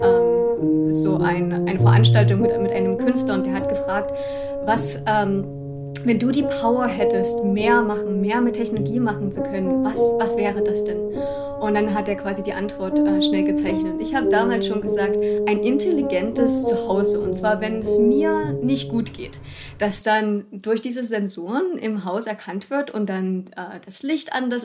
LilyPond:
\new Staff \with { instrumentName = "tuba" } { \time 4/4 \tempo 4 = 101 ais4 dis4 f4 ais,4 | ais4 c'4 cis'2 | cis2~ cis8. cis'4 ais16~ | ais8. gis2 cis4 cis'16~ |
cis'16 c'8 ais4 gis4 cis'4~ cis'16~ | cis'4.~ cis'16 d'4~ d'16 dis'4 | g4 gis2 cis'8 c'8 | ais8 gis8 fis4 gis4 cis4 | }